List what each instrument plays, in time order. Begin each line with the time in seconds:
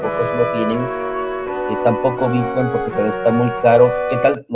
0.00 double bass G#3, trombone E4, clarinet B4, flute D5
0.74 double bass A#3, clarinet F#4, flute C#5
1.46 double bass B3, trombone D4, flute B4
2.16 double bass A#3, trombone C#4, flute F#5
2.55 clarinet G#4
2.90 double bass F#3, trombone F#4, clarinet A#4, flute C#5
3.62 double bass B3, clarinet B4, flute D5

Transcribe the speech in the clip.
pocos lo tienen, eh, tampoco Bitcoin porque tal vez está muy caro. ¿Qué tal